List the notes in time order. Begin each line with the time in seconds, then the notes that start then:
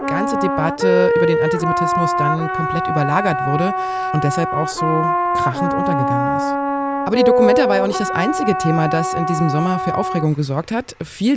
0.00 C#4
0.79 A#4
1.59 F4
2.38 F#4
4.75 F4
5.53 C#4
7.11 B3
7.92 F#4